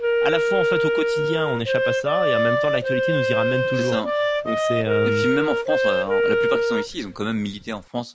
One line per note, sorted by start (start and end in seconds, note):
0.00 1.61 A#4
1.65 2.04 C5
2.04 2.82 D5
2.82 4.02 C5
4.04 4.43 D5
4.43 4.84 D#5
4.85 5.65 A#4
5.65 6.05 C5
6.06 6.87 A#4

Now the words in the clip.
à la fois en fait au quotidien on échappe à ça et en même temps l'actualité nous y ramène toujours. ça. Donc c'est euh, Et puis même en France, euh, la plupart qui sont ici, ils ont quand même milité en France.